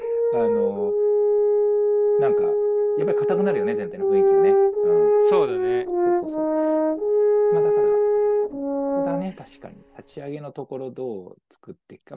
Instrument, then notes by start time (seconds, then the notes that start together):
horn
0.00 A#4
0.75 G#4
3.97 G4
4.72 G#4
5.47 F#4
5.86 F4
6.22 D#4
6.97 G#4
8.50 C#4